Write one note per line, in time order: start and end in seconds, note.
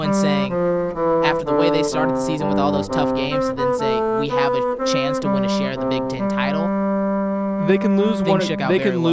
0.02 0.48 G3
0.48 0.94 F3
0.94 1.41 E3
1.45 1.90 D3
1.90 2.37 C3
2.38 2.86 G2
2.87 3.30 C3
3.30 3.53 C4
3.56 3.78 B3
3.78 4.25 A3
4.29 4.76 B3
4.78 5.22 C4
5.22 5.69 G3
5.74 6.18 C3
6.18 8.80 G3